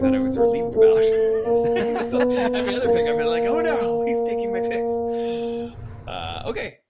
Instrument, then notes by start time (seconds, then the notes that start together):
tuba
0.00 C4
0.36 A#3
0.74 A3
1.44 A#3
2.11 B3
2.84 A#3